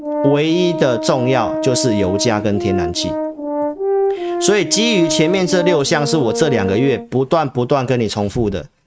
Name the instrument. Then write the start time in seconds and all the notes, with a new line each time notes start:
horn
0.00 D4
0.41 D#4
2.52 F4
2.93 D#4
3.36 D4
3.76 G4
4.16 F4
4.59 D#4
5.44 D4
5.84 A#3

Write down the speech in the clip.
唯一的重要就是油价跟天然气。所以基于前面这六项是我这两个月不断不断跟你重复的，